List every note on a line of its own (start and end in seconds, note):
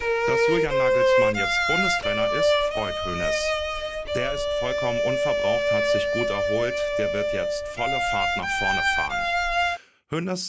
0.00 0.67 A#4
0.69 1.34 C5
1.34 2.01 F5
2.02 2.70 D5
2.70 4.05 D#5
4.07 7.76 D5
7.76 8.42 F5
8.42 9.09 G5
9.09 9.77 F5